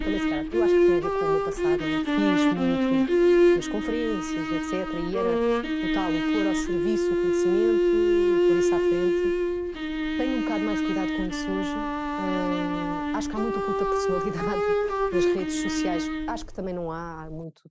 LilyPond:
\new Staff \with { instrumentName = "viola" } { \time 4/4 \tempo 4 = 117 dis'4 f'4 g'4 f'8 dis'8 | d'4 c'4 f'4 dis'4~ | dis'2 ais4 dis'4~ | dis'4 f'2.~ |
f'2. dis'4~ | dis'2 d'2~ | d'2 g'2 | gis'4 g'8 f'8 dis'2 | }